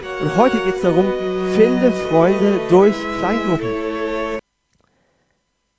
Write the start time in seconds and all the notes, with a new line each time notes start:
0.00 A#3 F#4 C#5 F#5
0.76 B3 B4 D#5
1.19 F#3
2.03 A3
2.79 G#3 E4 E5
3.58 A3 A4 C#5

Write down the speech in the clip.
Und heute geht es darum, finde Freunde durch Kleingruppen.